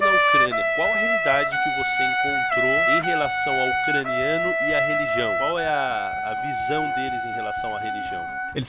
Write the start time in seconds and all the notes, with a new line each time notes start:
0.00 D5
0.51 E5
1.51 F#5
2.50 E5
3.02 F#5
4.04 E5
5.55 F#5